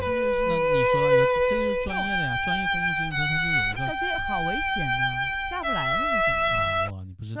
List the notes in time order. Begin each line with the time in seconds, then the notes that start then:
0.00 B4
1.89 G5
3.11 F#5
3.76 G5
5.62 E5